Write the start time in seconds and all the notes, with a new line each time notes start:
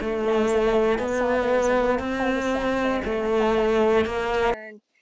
0.00 A3
0.98 B3
1.99 C4
3.04 A3
4.05 A#3